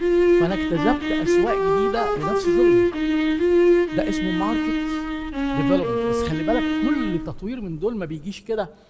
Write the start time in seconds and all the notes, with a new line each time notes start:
0.00 F4
0.49 D#4
0.76 D4
1.01 D#4
1.25 F4
1.46 G4
1.95 G#4
2.21 G4
2.43 F4
2.93 D#4
3.39 F4
3.87 D#4
5.32 C#4
5.82 A#3
6.31 D#4